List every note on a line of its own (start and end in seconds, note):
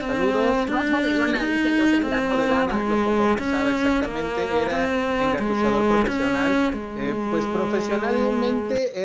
0.00 0.67 C4
0.67 1.35 D4
1.38 2.02 D#4
2.02 2.69 C4
2.71 3.38 G#3
3.38 4.04 C#4
4.04 4.70 A#3
4.70 5.38 C4
5.39 6.06 G#3
6.07 6.73 C#4
6.73 8.75 G#3